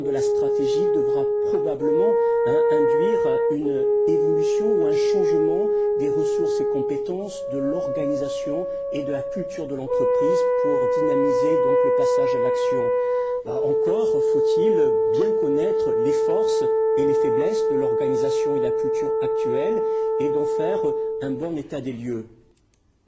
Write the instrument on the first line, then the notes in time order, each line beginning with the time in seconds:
horn
0.00 G#4
1.79 A#4
3.61 G#4
7.18 C#5
9.86 B4
13.45 A4